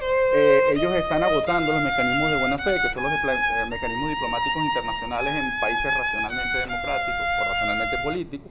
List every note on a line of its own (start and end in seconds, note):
0.00 0.74 C5
0.75 1.46 D#5
1.46 2.57 F5
2.57 2.94 F#5
2.97 3.70 G#5
3.70 5.18 A#5
5.18 6.29 G#5
6.29 6.66 F#5
6.68 8.16 F5